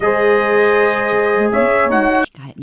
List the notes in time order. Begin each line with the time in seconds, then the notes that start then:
0.00 G#3 G#4 C5 D#5
1.51 C#4 C#5 E5
1.88 D#4 F#4 F#5